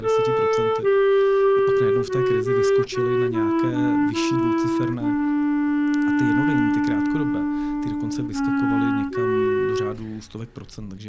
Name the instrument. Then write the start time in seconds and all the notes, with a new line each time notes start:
clarinet
0.00 A4
0.81 G4
2.05 F#4
2.42 G4
2.91 F#4
3.30 E4
3.71 D4
4.11 E4
5.00 D4
8.30 C#4
9.10 F#4